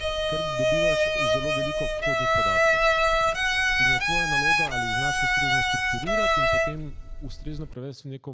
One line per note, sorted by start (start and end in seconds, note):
0.00 2.01 D#5
2.01 3.34 E5
3.34 4.00 F#5
4.00 4.67 G#5
4.71 6.06 F#5
6.06 6.73 E5